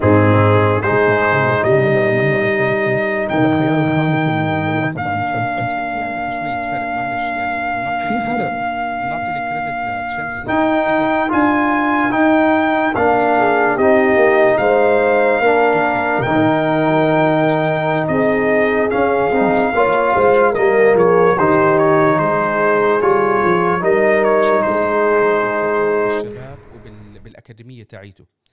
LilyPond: <<
  \new Staff \with { instrumentName = "trumpet" } { \time 4/4 \tempo 4 = 73 gis'4 c''4 dis''2 | g''2 f''2~ | f''1~ | f''8. g''4 gis''4 g''4 f''16~ |
f''8. dis''4 f''2 g''16~ | g''2 dis''4 f''4~ | f''4 dis''8 cis''8 c''8 cis''8 c''4 | cis''4 dis''8 cis''8 c''2 | }
  \new Staff \with { instrumentName = "horn" } { \time 4/4 dis'4 gis'4 ais'2~ | ais'1~ | ais'1~ | ais'1~ |
ais'16 gis'8 g'4 c''4 ais'4~ ais'16~ | ais'2 gis'2 | cis''8 c''8 ais'8 gis'8 g'4 gis'4~ | gis'4 ais'4 gis'2 | }
  \new Staff \with { instrumentName = "trombone" } { \time 4/4 c'4 dis'2.~ | dis'2 d'2~ | d'1~ | d'8. dis'4 f'4 dis'4 d'16~ |
d'8. dis'2 d'4 dis'16~ | dis'2. cis'8 dis'8 | f'4 ais4 dis'2 | f'4 dis'2. | }
  \new Staff \with { instrumentName = "tuba" } { \time 4/4 gis,4 gis4 g2 | dis2 ais2~ | ais1~ | ais8. dis'4 d'4 dis'4 ais16~ |
ais8. c'8 ais8 gis4 ais4 dis16~ | dis2 c'4 cis'8 c'8 | ais8 gis8 g8 f8 dis4 gis4 | g8 f8 g4 gis2 | }
>>